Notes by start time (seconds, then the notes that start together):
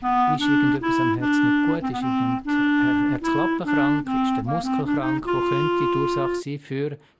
0.01 B3
0.38 D4
0.79 E4
1.19 D4
1.80 C4
1.91 B3
2.00 C4
2.44 D4
3.20 E4
3.64 D4
4.03 C4
4.44 A#3
4.63 C4
4.83 D4
4.99 D#4
5.24 F4